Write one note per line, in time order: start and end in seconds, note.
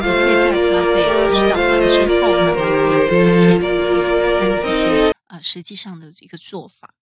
0.00 0.53 A3
0.00 1.04 F4
0.00 0.54 C5
0.00 0.51 F5
0.52 1.04 A#3
0.52 1.56 A#4
0.52 1.29 D5
1.04 1.29 A3
1.04 1.53 G4
1.30 1.54 G3
1.30 1.54 D#5
1.53 2.06 A3
1.53 2.55 F4
1.53 2.06 C5
1.53 1.80 F5
1.80 2.05 D#5
2.06 2.57 A#3
2.06 3.09 A#4
2.06 2.54 D5
2.54 3.08 D#3
2.54 3.07 G4
2.54 3.57 C5
3.07 3.60 F3
3.07 4.61 F4
3.07 3.60 A4
3.60 4.62 A#3
3.60 4.90 A#4
3.60 4.63 D5
4.62 5.12 C4
4.62 5.12 D#4
4.62 5.12 D#5
4.90 5.12 A4